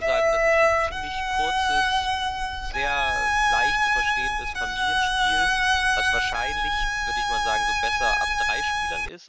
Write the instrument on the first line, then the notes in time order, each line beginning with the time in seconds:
violin
0.00 E5
0.90 F#5
2.72 G#5
4.54 F#5
6.34 G#5